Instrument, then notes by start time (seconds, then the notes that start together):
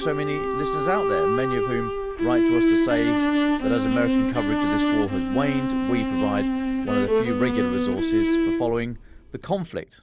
viola
0.00 G4
2.18 E4
2.89 D4
3.59 C4
4.34 D4
5.07 C4
6.87 B3
7.06 A3
7.24 B3
7.97 E4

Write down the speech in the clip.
so many listeners out there, many of whom write to us to say that as American coverage of this war has waned, we provide one of the few regular resources for following the conflict.